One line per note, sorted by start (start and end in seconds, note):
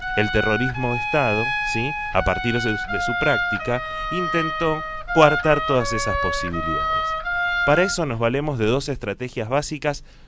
0.00 0.72 F#5
0.74 2.17 G#5
2.17 2.87 F#5
2.87 3.58 F5
3.58 5.03 D#5
5.07 5.42 F5
5.42 5.78 D#5
5.78 6.50 C#5
6.52 7.23 D#5
7.23 7.96 F5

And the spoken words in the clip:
el terrorismo de Estado, ¿sí? a partir de, su práctica, intentó coartar todas esas posibilidades. Para eso nos valemos de dos estrategias básicas